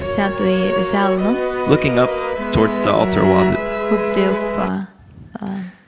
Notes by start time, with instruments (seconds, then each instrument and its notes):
0.00 cello A#3, viola F#4, violin C#5
1.17 cello B3, violin B4 D#5
1.78 cello A#3
2.34 cello G#3, viola B3, violin E5
2.92 cello F#3, viola F#4, violin A#4
3.52 cello G#3, viola G#4, violin B4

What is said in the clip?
Satt i i salen. Looking up towards the altar while the Huggde uh,